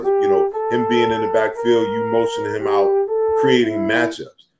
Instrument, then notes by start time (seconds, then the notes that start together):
horn
0.02 G4
0.52 A4
1.55 A#4
2.59 G4
3.07 A4
3.62 E4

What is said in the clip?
as you know him being in the backfield, you motioning him out, creating matchups.